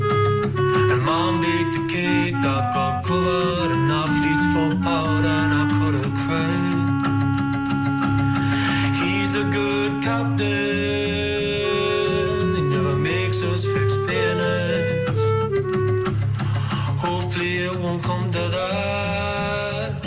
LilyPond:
\new Staff \with { instrumentName = "clarinet" } { \time 4/4 \tempo 4 = 119 gis'4 fis'4 e'2 | d'8 cis'8 b4 fis'4 e'4 | d'4. cis'8 d'2 | cis'1~ |
cis'1~ | cis'2. fis'4~ | fis'2. g'4 | a'4 b'4 a'8. g'16 fis'4 | }